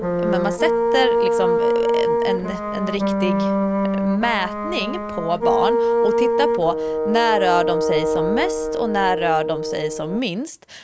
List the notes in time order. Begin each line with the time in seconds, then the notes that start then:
0.00 F3
0.57 A#3
2.43 G#3
2.98 G3
4.19 G#3
5.39 A#3
6.60 D#3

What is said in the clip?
men man sätter liksom en, en, en riktig mätning på barn och tittar på när rör de sig som mest och när rör de sig som minst.